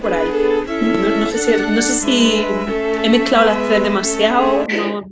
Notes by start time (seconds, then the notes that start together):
0.00 B3 D4 G#4 B4
0.31 A4
0.64 C#4 E4 A4 E5
1.33 D4 F#5
2.00 G#3 B4 E5
2.66 A3 C#4 A4
3.32 G#3 B3 B4
3.99 A3 C#4 A4
4.36 G#4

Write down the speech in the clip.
por ahí. No, sé si, no sé si he mezclado las tres demasiado.